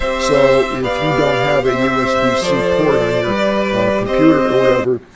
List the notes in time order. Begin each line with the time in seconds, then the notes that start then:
0.00 C4 G4 C5 E5
0.82 B3 D5 F5
1.61 C4 C5 E5
2.41 F3 A4 D5
3.22 G3 G4 B4
4.06 C4 C5 D#5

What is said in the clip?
So if you don't have a USB-C port on your uh, computer or whatever,